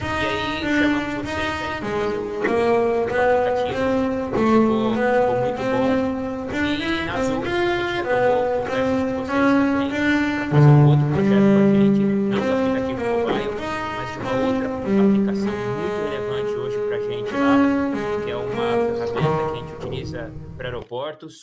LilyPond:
\new Staff \with { instrumentName = "double bass" } { \time 4/4 \tempo 4 = 97 dis'4 d'4 dis'4 gis4 | ais4 b4 c'4 a4 | b4 c'4. d'8 e'8 c'8 | f'4 b4 c'4 cis'4 |
d'4 d4 g2 | c'4 ais8 gis8 dis'4 c'4 | g4 gis2. | cis'4 gis4 ais4 dis4 | }